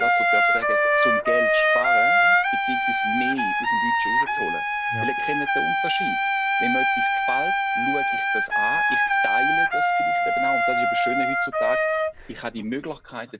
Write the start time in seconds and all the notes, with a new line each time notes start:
0.00 F5
0.61 D5
1.25 D#5
1.83 F5
2.43 G5
3.36 G#5
3.64 A#5
4.26 G#5
5.45 G5
8.50 G#5
9.09 G5
9.71 F5
11.52 D#5